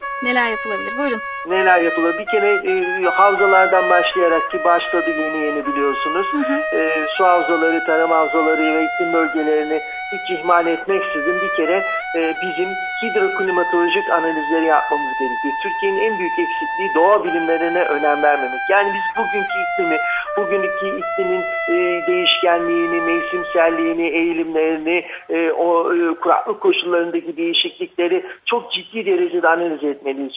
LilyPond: \new Staff \with { instrumentName = "trumpet" } { \time 4/4 \tempo 4 = 80 cis''2 dis''4 f''8 fis''16 gis''16 | fis''8 f''8 dis''8 cis''8 dis''4. cis''8~ | cis''8 dis''4 fis''4 f''4.~ | f''8 fis''2 d''4 e''8 |
fis''16 g''16 fis''4. a''2~ | a''2. g''4~ | g''4 a''8 g''8 f''4 d''4 | e''2 d''2 | }